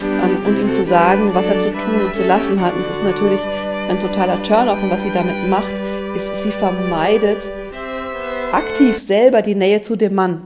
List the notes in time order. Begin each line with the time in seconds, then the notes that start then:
0.00 G3 B3 D4 G4
0.41 C3 C4 E4
0.64 F#4 A4
0.84 G3 D4 G4 B4
1.29 F#3 A4 D5
1.73 G3 B4 E5
2.13 A3 C#4 A4
2.36 G4
2.56 D3 D4 F#4 D5
3.41 G3 B4
4.70 G5
5.57 G4 D5
7.71 C4 C5 E5
8.12 B3
8.55 A3 A4 F#5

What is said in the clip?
ähm, und ihm zu sagen, was er zu tun und zu lassen hat. Und es ist natürlich ein totaler Turn-off. Und was sie damit macht, ist, sie vermeidet aktiv selber die Nähe zu dem Mann.